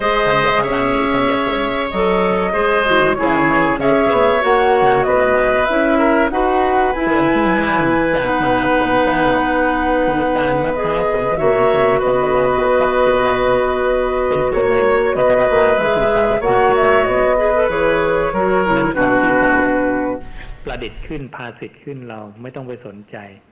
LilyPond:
<<
  \new Staff \with { instrumentName = "flute" } { \time 4/4 \tempo 4 = 95 dis''4 e''2 dis''4~ | dis''4 cis''4 e''4 fis''4 | dis''4 e''4 fis''4 gis''4~ | gis''4 fis''2.~ |
fis''4 dis''4 e''4 dis''4~ | dis''2. cis''4 | dis''4 e''4 fis''8 e''8 dis''4 | cis''2 b'2 | }
  \new Staff \with { instrumentName = "oboe" } { \time 4/4 c''4 cis''2. | c''4 gis'4 cis''2 | b'4. ais'8 b'2~ | b'1~ |
b'2 cis''4 b'4~ | b'2. cis''4 | b'2 cis''4. b'8~ | b'4 ais'4 fis'2 | }
  \new Staff \with { instrumentName = "clarinet" } { \time 4/4 gis'2. a'4 | gis'8 fis'8 e'4 gis'4 fis'4~ | fis'4 e'4 fis'4 e'4~ | e'4 dis'2.~ |
dis'4 gis'4 fis'2~ | fis'1~ | fis'4 gis'4 fis'4. gis'16 a'16 | gis'4 fis'8 e'8 d'2 | }
  \new Staff \with { instrumentName = "bassoon" } { \time 4/4 gis4 cis'2 fis4 | gis4 cis4 cis'8 b8 ais4 | b4 cis'4 dis'4 e'4 | e4 b2.~ |
b2 ais4 b4~ | b2. ais4 | b8 ais8 gis4 ais4 b4 | e4 fis4 b,2 | }
>>